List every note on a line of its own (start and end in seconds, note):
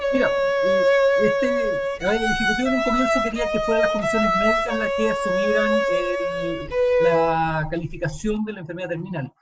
0.00 1.99 C#5
1.99 2.64 F#5
2.64 3.31 E5
3.35 4.01 D#5
4.01 4.68 E5
4.68 6.68 C#5
6.70 7.37 B4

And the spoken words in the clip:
Mira, eh, este, a ver, el Ejecutivo en un comienzo quería que fueran las comisiones médicas las que asumieran la calificación de la enfermedad terminal.